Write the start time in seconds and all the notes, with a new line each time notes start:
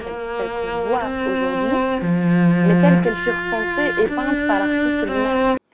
0.00 A#3
1.00 C4
2.02 F3
3.04 F4
4.08 D4
5.07 C4